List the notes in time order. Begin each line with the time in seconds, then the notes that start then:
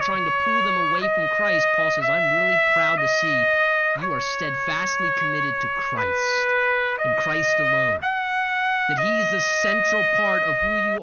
0.00 C#5
1.01 D#5
2.00 E5
2.97 D#5
4.01 C#5
5.97 B4
6.98 D#5
8.01 F#5
8.97 D#5